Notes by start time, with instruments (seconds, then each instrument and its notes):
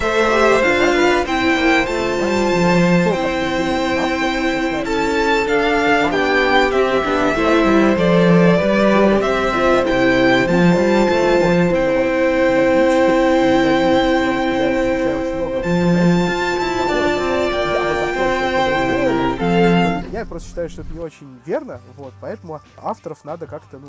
0.00 cello A3, viola A4, violin C5 E5
0.30 viola G4
0.61 cello D4, viola F4, violin F5
0.94 violin B4
1.25 cello C4, viola E4, violin C5 G5
1.55 cello A#3
1.86 cello A3, viola F4, violin A5
2.20 cello G3
2.53 cello F3
3.12 cello C4, viola E4, violin G5
4.83 cello C#4, violin A4 A5
5.45 viola D4, cello D4, violin F5
6.09 cello B3, violin G4 G5
6.71 viola C4, cello C4, violin E5
7.04 cello B3, viola D4
7.34 cello A3, viola E4, violin C5
7.64 cello G3
7.96 cello F3, viola A4, violin D5
8.56 cello G3, viola G4, violin B4
9.21 cello C4, violin C5 E5
9.53 viola F4
9.84 cello C3, viola E4, violin G5
10.47 cello F3, viola F4, violin A5
10.76 cello G3
11.09 cello A3
11.41 cello F3
11.70 cello C4, viola E4, violin G5
15.62 cello F3, viola F4, violin A5
16.26 cello F4
16.59 cello E4
16.87 cello D4, violin D5
17.18 cello C4
17.51 cello A#3, violin G5
18.13 cello C4, violin C5
18.74 cello C3, viola E4
19.05 violin A#4
19.37 cello F3, viola C4, violin A4 F5